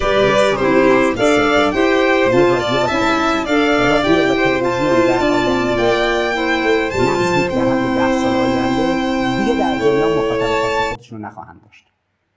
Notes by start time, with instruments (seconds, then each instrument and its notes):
0.00 tuba G3, clarinet G4, violin B4 D5
0.56 tuba C4, clarinet E4, violin G4 C5
1.16 tuba D4, clarinet A4, violin D5 F5
1.71 tuba E4, clarinet G4, violin C5 G5
2.31 tuba F4, clarinet F4, violin A5
2.59 violin D5
2.86 tuba C#4, clarinet E4, violin E5
3.44 tuba D4, clarinet A4, violin D5 F5
4.03 tuba E4, clarinet G4, violin G5
4.36 violin C5
4.60 tuba F4, clarinet F4, violin A5
4.89 tuba E4
5.19 tuba D4, violin D5
5.45 tuba C4
5.76 tuba A#3, violin G5
6.33 clarinet E4, violin C5
6.63 tuba A3
6.90 tuba G3, violin A5
6.96 clarinet F4
7.19 tuba F3
7.49 tuba C4, clarinet E4, violin G5
9.78 tuba A3, violin C#5
10.39 violin A5